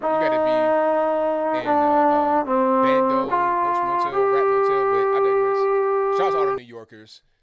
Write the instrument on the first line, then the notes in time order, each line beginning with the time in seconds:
trombone
0.01 D#4
1.64 D4
2.45 C4
3.30 F4
4.12 G4